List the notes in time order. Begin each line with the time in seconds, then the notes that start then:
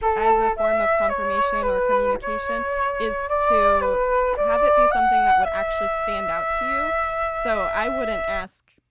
0.01 A4
0.56 E5
1.09 C#5
1.62 B4
2.21 C#5
3.29 D5
3.81 B4
4.37 D5
4.91 F#5
5.44 E5